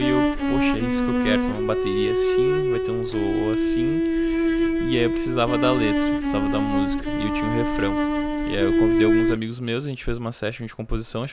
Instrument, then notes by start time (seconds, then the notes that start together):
viola
0.00 D4
0.39 C#4
0.78 B3
1.54 F#4
3.13 E4
5.45 D4
6.22 C#4
7.04 D4
8.58 E4